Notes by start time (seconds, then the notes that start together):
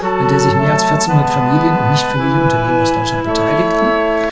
0.00 F#3 F#4 A4 A5
0.56 A3
1.06 G#3 B3 B4
2.15 E3 E4 G#5
3.24 A3 C#5 E5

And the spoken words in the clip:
an der sich mehr als 1400 Familien und Nichtfamilienunternehmen aus Deutschland beteiligten,